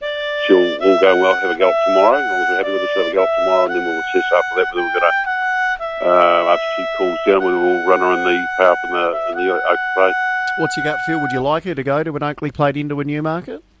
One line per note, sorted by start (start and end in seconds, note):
0.01 0.80 D5
0.80 1.05 E5
1.05 1.57 F#5
1.59 2.11 E5
2.11 2.62 F#5
2.62 3.14 D5
3.15 3.68 E5
3.68 4.73 F#5
4.75 5.25 G5
5.25 5.78 F#5
5.78 7.36 E5
7.38 9.09 F#5
9.11 9.34 E5
9.34 11.42 F#5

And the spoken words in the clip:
she'll all go well, have a gallop tomorrow. As long as we're happy with her, she'll have a gallop tomorrow, and then we'll assess after that whether we're going to, uh, after she cools down, whether we'll run her in the pay up in the, in the Oak Plate. What's your gut feel? Would you like her to go to an Oakleigh Plate into a Newmarket?